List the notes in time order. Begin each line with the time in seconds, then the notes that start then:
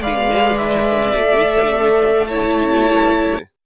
0.00 G#3 B4 D5 F5
0.58 E5
1.14 A3 A4
2.26 E4 C#5 A5